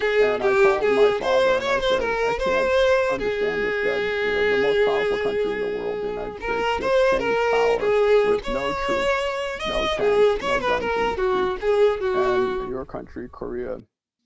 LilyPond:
\new Staff \with { instrumentName = "violin" } { \time 4/4 \tempo 4 = 150 gis'4 g'4 gis'4 c''4 | cis''8 c''8 ais'4 c''2 | gis'1~ | gis'1 |
ais'4 c''4 ais'4. gis'8~ | gis'4 cis''2. | dis''4 gis'4 cis''8 b'8 ais'4 | fis'4 gis'4 fis'2 | }